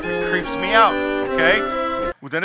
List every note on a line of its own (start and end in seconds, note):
0.00 0.45 F3
0.00 0.22 F4
0.00 0.43 G#4
0.00 0.43 G#5
0.24 0.43 D#4
0.43 0.86 A#3
0.43 0.85 C#4
0.43 0.86 A#4
0.43 1.28 G5
0.86 1.28 B3
0.86 1.26 D4
0.86 1.71 G4
1.26 1.47 C4
1.26 2.12 C4
1.26 2.12 E5
1.53 1.70 D4
1.70 2.01 E4
1.70 2.12 C5
2.05 2.12 F4